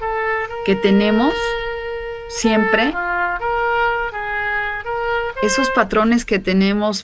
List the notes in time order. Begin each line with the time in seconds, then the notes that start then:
0.00 A4
0.48 A#4
2.42 A4
2.92 F4
3.39 A#4
4.12 G#4
4.84 A#4
5.35 C5